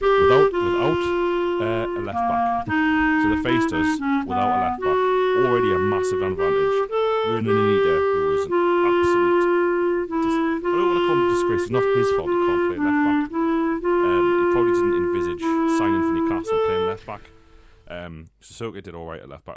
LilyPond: \new Staff \with { instrumentName = "clarinet" } { \time 4/4 \tempo 4 = 113 g'4 f'2. | ais4 dis'4. e'8 dis'8 cis'8 | b4 fis'2. | g'4 a'4 g'2 |
f'2. e'4 | f'2 g'4 f'4 | d'4 e'4 f'2~ | f'4 e'2 a'4 | }